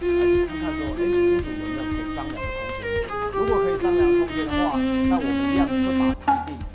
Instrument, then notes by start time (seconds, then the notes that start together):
viola
0.01 F4
0.47 D#4
0.97 F4
1.43 D#4
2.36 C5
2.82 A#4
3.08 G#4
3.32 G4
3.80 F4
4.28 D#4
4.48 D4
4.71 C4
5.20 C#4
5.67 C4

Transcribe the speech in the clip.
来去看看说，哎、屋主有没有可以商量的空间。如果可以商量的空间的话，那我们一样会把它谈定。